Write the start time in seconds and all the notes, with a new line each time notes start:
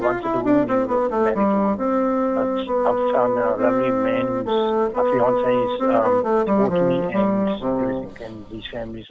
0.00 F4
0.22 E4
0.44 D4
0.67 C4
0.87 B3
1.10 A3
1.34 G3
1.77 C4
2.66 B3
3.56 C4
4.44 A3
4.93 B3
5.78 C4
6.02 B3
6.23 A3
6.46 G3
6.68 F3
7.12 G3
7.60 C3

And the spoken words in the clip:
wanted a woman, you would have married a woman. But I've found a lovely man who's a fiance is um, supporting me and everything, and his family is